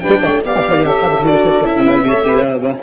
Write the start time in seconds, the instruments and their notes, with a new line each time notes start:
0.00 tuba G3, viola D4, saxophone B4, violin G5
0.22 tuba A3, saxophone C#5
0.43 tuba B3, viola G4, saxophone D5, violin F5
0.83 tuba C#4, saxophone A4, violin E5
1.23 tuba D4, viola F#4, violin D5
1.63 tuba C#4, viola E4, violin E5
1.84 tuba B3, saxophone B4
2.05 tuba A3, viola A4, saxophone C#5
2.23 viola G4, saxophone B4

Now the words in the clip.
ثقة أخرج أصحاب الكتب الستة. عن أبي قلابة.